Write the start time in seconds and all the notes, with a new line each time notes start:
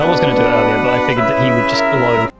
0.00 B2 D4 B4 F#5
1.14 C#3 E4 E5
1.70 A#4